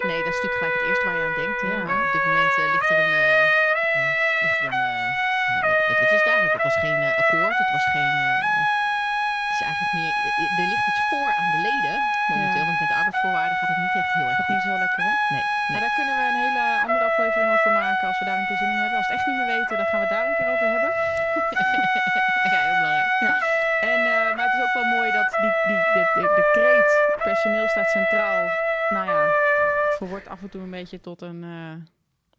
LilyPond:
\new Staff \with { instrumentName = "trumpet" } { \time 4/4 \tempo 4 = 64 b'2 cis''4 dis''4 | e''4 fis''4 dis''4 e''4 | fis''4 gis''2.~ | gis''2 fis''2 |
gis''2 e''4 fis''4~ | fis''4 e''2 fis''4~ | fis''4 e''4 fis''4 e''4 | d''4 e''2 d''4 | }